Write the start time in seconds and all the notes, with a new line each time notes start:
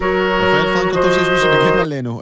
0.00 F#3 F#4 A#4 C#5
0.92 F3 C5 D#5
1.39 D#3